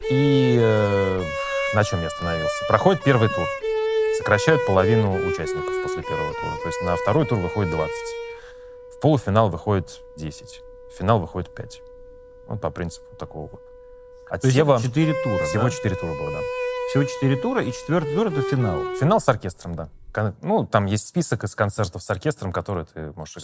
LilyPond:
\new Staff \with { instrumentName = "violin" } { \time 4/4 \tempo 4 = 100 a'4 b'4 cis''4 d''4~ | d''4 cis''4 a'4 b'4 | a'8 g'8 fis'4 b'8 ais'8 b'4 | ais'2 b'2~ |
b'1~ | b'1~ | b'4 c''4 b'2~ | b'2 a'8 g'8 fis'4 | }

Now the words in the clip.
И э, на чем я остановился? Проходит первый тур. Сокращают половину участников после первого тура. То есть на второй тур выходит 20. В полуфинал выходит 10. В финал выходит 5. Вот по принципу такого вот. Отсева... То есть 4 тура, Всего да? 4 тура было, да. Всего 4 тура, и четвертый тур— это финал. Финал с оркестром, да. Ну, там есть список из концертов с оркестром, которые ты можешь...